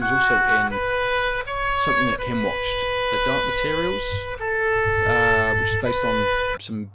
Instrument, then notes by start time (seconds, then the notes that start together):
oboe
0.00 F#4
0.70 B4
1.46 C#5
2.18 B4
4.39 A4
5.84 B4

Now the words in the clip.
was also in something that Kim watched, The Dark Materials, uh, which is based on some